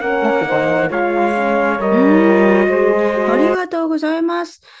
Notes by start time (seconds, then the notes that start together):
0.00 A#3 C#4 A#4 F#5
0.44 D#4 C5
0.88 G#3 F4 C#5 F5
1.35 C#4
1.78 G3 A#4 D#5
2.67 G#3 G#4 C5
3.13 F#4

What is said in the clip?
約5年になります。うーん、ありがとうございます。